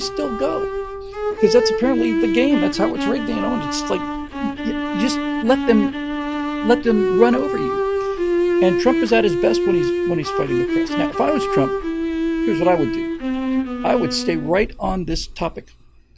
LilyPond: \new Staff \with { instrumentName = "viola" } { \time 4/4 \tempo 4 = 132 g'2~ g'8 gis'8 a'4 | e'4. d'8 e'8 cis'8 d'4~ | d'4. cis'8 d'2 | cis'4 d'2 fis'4 |
g'2 f'4. e'8 | f'2~ f'8 g'8 f'8 e'8 | d'8 g'4. e'2~ | e'4 c'4 b2 | }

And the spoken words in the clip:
still go because that's apparently the game. That's how it's rigged, you know. And it's like just let them let them run over you. And Trump is at his best when he's when he's fighting the press. Now, if I was Trump, here's what I would do. I would stay right on this topic.